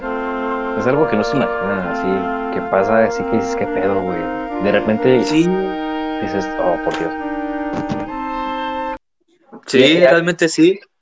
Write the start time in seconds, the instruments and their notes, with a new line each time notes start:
0.00 bassoon A3, clarinet C4, oboe F4, flute C5
0.88 bassoon A#3, clarinet A#3, flute D5
1.79 bassoon A3, clarinet C4, flute F5
2.70 bassoon A#3, clarinet A#3
3.15 clarinet C4
3.60 clarinet D4, oboe A#4
4.04 bassoon C4, clarinet D#4
4.48 bassoon D4, clarinet F4
4.93 bassoon A#3, clarinet D4
5.36 bassoon D#4, clarinet D#4, flute G5
7.18 bassoon D4
8.06 bassoon C4, oboe C5, flute A5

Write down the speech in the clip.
Es algo que no se imagina, así, que pasa, así que dices, ¿qué pedo, güey? De repente sí, dices, oh, por Dios. Y- sí, realmente sí.